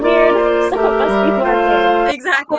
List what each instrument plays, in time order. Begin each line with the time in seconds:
0.00 bassoon A#3, clarinet F4, flute D5, oboe D5
0.36 oboe C5
0.72 bassoon A3, clarinet G4, oboe A#4, flute E5
1.07 bassoon G3
1.40 bassoon A3, clarinet F4, oboe C5, flute F5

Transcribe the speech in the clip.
weird, so it must be working. Exactly.